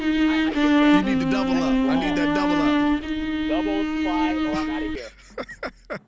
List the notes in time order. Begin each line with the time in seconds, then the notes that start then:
0.00 D#4
0.55 D4
1.02 C4
2.01 D4
3.02 D#4